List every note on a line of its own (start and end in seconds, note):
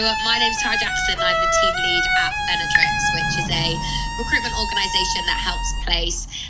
0.00 0.57 A5
0.57 0.86 G#5
0.86 1.15 F#5
1.17 1.73 E5
1.73 2.31 F#5
2.31 3.47 G#5
3.51 5.84 A#5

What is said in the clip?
my name is Tara Jackson. I'm the team lead at Benetrix, which is a recruitment organization that helps place